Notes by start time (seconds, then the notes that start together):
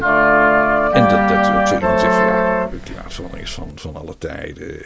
0.00 D3 A3 F4 D5
0.90 G3 A#3 G4
1.80 F#3 A3 A4 C5